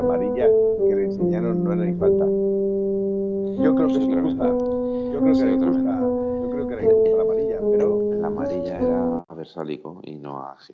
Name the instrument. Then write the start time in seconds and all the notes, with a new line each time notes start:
tuba
0.00 B3
0.40 A3
0.78 G3
1.19 F3
2.00 G3
3.57 C4
4.40 B3
5.19 C4
5.99 B3
6.81 A3
7.60 G#3
8.38 C#4
8.79 B3